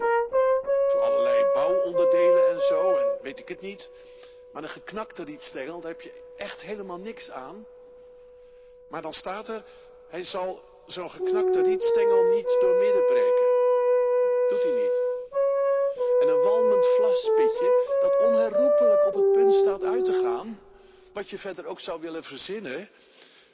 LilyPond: \new Staff \with { instrumentName = "horn" } { \time 4/4 \tempo 4 = 94 ais'8 c''8 cis''2 c''4 | cis''4 b'2.~ | b'1~ | b'1~ |
b'4. fis'4 ais'4 b'8~ | b'1 | cis''4 b'2 a'8 b'8 | cis''4 d''4 g'4 fis'4 | }